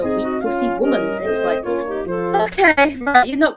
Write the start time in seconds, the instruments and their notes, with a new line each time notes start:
0.00 tuba C4, horn D#4, clarinet G#4, flute D#5
0.21 clarinet F#4
0.40 horn C#4, tuba C#4, clarinet F4, flute F5
0.80 tuba G3, clarinet A#4, flute D#5
1.22 tuba A3, horn C4, clarinet C5
1.62 tuba A#3, horn C#4, clarinet F4, flute C#5
1.84 horn D#4, clarinet G4
2.04 tuba F3, horn F4, clarinet A4, flute C5